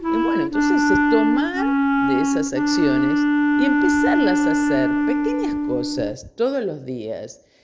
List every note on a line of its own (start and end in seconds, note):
0.00 0.49 E4
0.49 1.51 D4
1.51 2.52 C#4
2.52 6.11 D4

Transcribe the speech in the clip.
Y bueno, entonces es tomar de esas acciones y empezarlas a hacer pequeñas cosas todos los días.